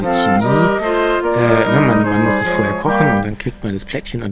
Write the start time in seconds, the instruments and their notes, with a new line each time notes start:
0.00 bassoon F3, clarinet C4, oboe A4, flute F5
0.39 bassoon G3, clarinet G4, oboe A#4, flute D#5
0.78 bassoon A3, clarinet F4, oboe C5
1.22 bassoon A#3, oboe A#4, flute D5
1.42 bassoon G#3
1.63 bassoon G3, clarinet D#4, flute D#5
2.03 bassoon G#3, oboe G#4, flute C5
2.23 bassoon G3
2.43 bassoon F3, clarinet G#3, flute C#5
2.83 bassoon G3, clarinet A#3, oboe G4, flute A#4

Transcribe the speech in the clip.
Chemie. Äh, na, man, man muss es vorher kochen und dann knickt man das Plättchen und